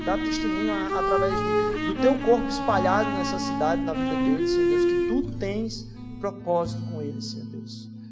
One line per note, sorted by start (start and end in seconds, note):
0.00 0.88 D#4
0.89 1.30 G4
1.30 1.74 G#4
1.75 1.95 D#4
1.95 2.17 C4
2.19 3.93 C#4
3.93 4.37 C4
4.38 5.25 F4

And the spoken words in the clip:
Dá testemunho a, através de, do teu corpo espalhado nessa cidade, na vida deles, Senhor Deus. Que tu tens propósito com eles, Senhor Deus.